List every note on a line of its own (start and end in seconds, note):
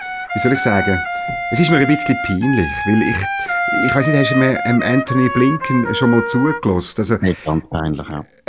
0.00 0.27 F#5
0.29 0.54 F5
0.54 1.05 F#5
1.05 2.38 F5
2.40 3.20 G#5
3.21 3.47 G5
3.47 3.98 F5
3.98 4.52 D#5
4.54 4.78 F5
4.78 5.05 D#5
5.07 5.60 C#5
5.60 5.84 C5
5.84 6.64 A#4